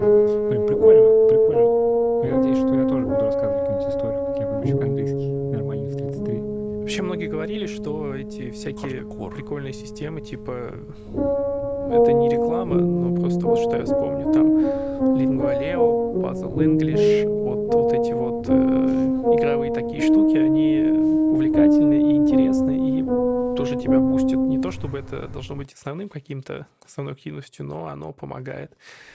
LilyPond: \new Staff \with { instrumentName = "tuba" } { \time 4/4 \tempo 4 = 78 gis4 a4 ais4 c'4 | cis'2 cis2 | gis1~ | gis2~ gis8 cis'4 ais8~ |
ais8 f4 ais8 cis'8 dis'8 cis'8 c'8 | cis'8 ais8 fis8 dis8 gis4 ais4 | c'4 ais4 dis'2 | d'4 c'4 b4 c'4 | }